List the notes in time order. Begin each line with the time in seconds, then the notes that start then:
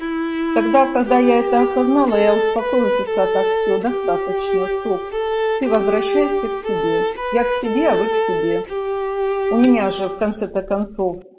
0.00 E4
1.06 G4
2.09 A4
2.58 B4
3.06 A4
3.87 G4
5.11 A4
5.64 G4
6.64 A4
7.16 B4
7.63 A4
8.69 G4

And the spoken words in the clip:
Тогда, когда я это осознала, я успокоилась и сказала, так, все, достаточно, стоп. Ты возвращайся к себе. Я к себе, а вы к себе. У меня же в конце-то концов